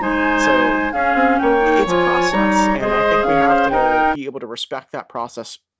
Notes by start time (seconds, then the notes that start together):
0.00 G#3 D#4 C5 G#5
0.92 C#4 G#4 F5
1.14 C4
1.38 A#3 C#5 G5
1.60 D#4
1.85 F3 F4 G#5
2.31 G3 D#4 A#5
2.78 G#3 G#4 C5 D#5
3.22 C#4 C#5 F5
3.48 C5
3.68 D#4 A#4 G5